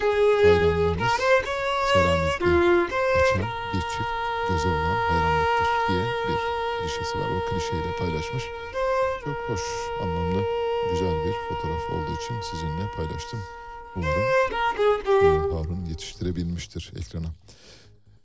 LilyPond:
\new Staff \with { instrumentName = "violin" } { \time 4/4 \tempo 4 = 124 gis'2 ais'8 c''8 cis''4~ | cis''4 f'4 c''4 ais'4~ | ais'1~ | ais'1~ |
ais'2 c''4 ais'4~ | ais'1~ | ais'1~ | ais'4 c''4 ais'8 gis'8 g'4 | }